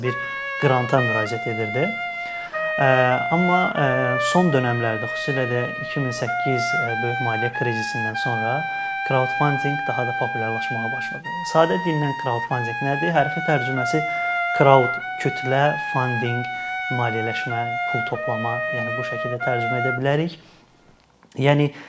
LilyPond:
\new Staff \with { instrumentName = "trumpet" } { \time 4/4 \tempo 4 = 96 cis''4. dis''8 f''2 | dis''4 f''4 d''4 dis''4~ | dis''2 f''4 g''4 | gis''4 g''2.~ |
g''2 ais''2 | gis''4 fis''4 f''2 | fis''4 gis''4 fis''2 | f''4 dis''2 f''4 | }